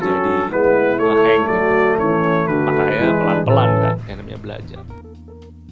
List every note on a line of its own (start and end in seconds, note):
0.00 0.51 F#3
0.00 0.50 C#4
0.00 0.49 F#4
0.00 0.50 A4
0.49 0.98 G#3
0.49 0.98 B3
0.49 1.48 E4
0.49 0.99 B4
0.98 1.47 A3
0.98 2.97 A3
0.98 1.47 C#5
1.47 1.98 F#3
1.47 1.97 F#4
1.47 1.97 D5
1.97 2.47 E3
1.97 2.47 C#4
1.97 2.47 C#5
2.47 2.96 D3
2.47 2.96 F#4
2.47 3.46 B4
2.98 3.44 E3
2.98 3.47 G#3
2.98 3.22 E4
3.22 3.46 D4
3.44 3.94 A2
3.44 3.97 E3
3.44 3.97 C#4
3.44 3.98 A4